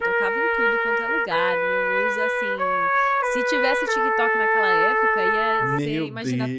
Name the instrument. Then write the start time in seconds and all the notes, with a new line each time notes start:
trumpet
0.01 A#4
1.30 B4
2.58 C#5
3.22 B4
3.87 A4